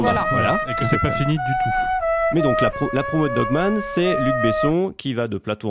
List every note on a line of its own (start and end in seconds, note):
0.02 0.66 D#5
0.66 1.33 E5
1.36 2.00 F#5
2.00 2.34 E5
2.37 2.70 D#5
2.71 4.02 C#5
4.02 4.69 D#5